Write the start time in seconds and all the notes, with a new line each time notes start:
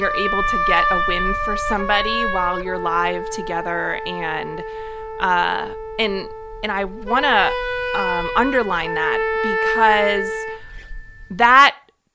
0.00 D5
1.76 C#5
2.64 A4
7.05 B4
8.84 A4